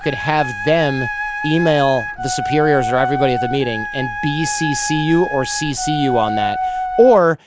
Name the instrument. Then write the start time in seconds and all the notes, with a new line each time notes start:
flute
0.00 G#5
2.15 F#5
3.59 G#5
5.75 F#5